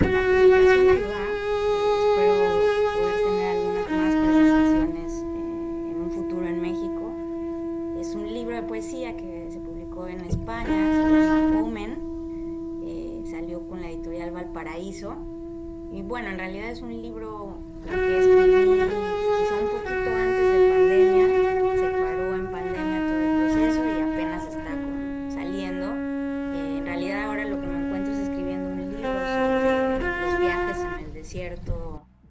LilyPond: \new Staff \with { instrumentName = "cello" } { \time 4/4 \tempo 4 = 62 fis'4 gis'2. | dis'4 e'2.~ | e'2. dis'4 | e'1~ |
e'2~ e'8 fis'4 gis'8~ | gis'8 fis'2. dis'8~ | dis'4. cis'2~ cis'8~ | cis'2 c'4 f'4 | }